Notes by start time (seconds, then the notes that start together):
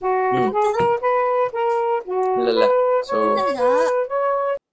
0.01 F#4
0.51 G#4
0.74 A#4
1.00 B4
1.52 A#4
2.04 F#4
2.53 B4
3.06 C#5
3.56 B4
4.07 C#5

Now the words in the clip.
Hmm, ang lala. So, lala.